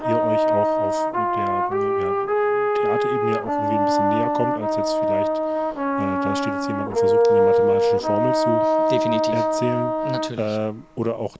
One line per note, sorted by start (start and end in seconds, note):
0.00 1.13 D#4
1.13 1.70 F4
1.70 2.27 G4
2.27 3.42 G#4
3.46 4.59 D4
4.59 5.74 D#4
5.74 6.90 C#4
6.92 8.02 A#3
8.02 10.33 D#4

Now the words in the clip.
ihr euch auch auf der ja, Theaterebene ja auch irgendwie ein bisschen näher kommt, als jetzt vielleicht, äh, da steht jetzt jemand und versucht eine mathematische Formel zu Definitiv. erzählen. Natürlich. Äh, oder auch